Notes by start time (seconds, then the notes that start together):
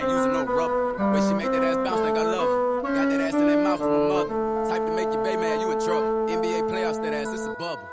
0.00 C4
0.45 B3
0.97 G3
1.42 C4
1.89 A3
2.37 B3
2.82 C#4
3.31 D4
3.78 D3
4.28 A3